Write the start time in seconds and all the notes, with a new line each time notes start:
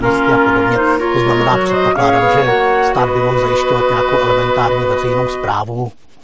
0.00 A#3 C#4 F4 A#4
0.73 D#4 C5
0.98 F4 A#4 C#5
1.24 G#3
1.48 F#3 F#4
1.68 C5 D#5
1.94 C#4 G#4 C#5 F5
2.19 B3
2.45 A#3 F#4 F#5
2.93 B3 B4 D#5